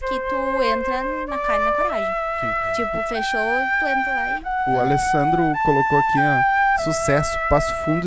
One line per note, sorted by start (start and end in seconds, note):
0.01 1.27 C5
1.27 1.88 D5
1.88 3.13 E5
3.13 4.40 G5
4.43 5.53 F#5
5.53 6.16 A5
6.16 6.77 G5
6.77 8.04 E5